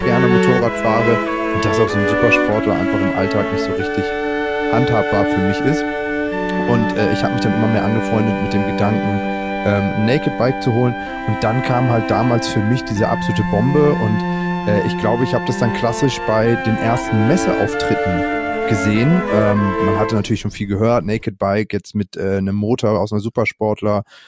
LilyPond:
<<
  \new Staff \with { instrumentName = "trumpet" } { \time 4/4 \tempo 4 = 95 cis''4 e''4 cis''4 d''4 | e''2 fis''2~ | fis''2 a''4 g''4~ | g''1~ |
g''1~ | g''8 a''2.~ a''8~ | a''2 g''2 | f''2 e''8 d''8 c''4 | }
  \new Staff \with { instrumentName = "violin" } { \time 4/4 a'4 b'4. a'8 gis'8 fis'8 | e'4 a'2.~ | a'2. b'4~ | b'1~ |
b'4. c''2~ c''8~ | c''1~ | c''2~ c''8. ais'16 a'4~ | a'2 b'4 a'4 | }
  \new Staff \with { instrumentName = "cello" } { \time 4/4 fis'4 e'2 d'4 | cis'2 d'2~ | d'1~ | d'1~ |
d'4. e'2~ e'8~ | e'8 f'2.~ f'8~ | f'2~ f'8 e'4. | d'4. cis'8 b8 e'16 b16 e'4 | }
  \new Staff \with { instrumentName = "cello" } { \time 4/4 fis4 gis4 a4 b4 | cis'4 a4 d'2~ | d'2 fis4 g4~ | g1~ |
g4. c'2~ c'8~ | c'8 f2.~ f8~ | f8 g8 a8 ais8 c'4 cis'4 | d'4 a4 gis4 a4 | }
>>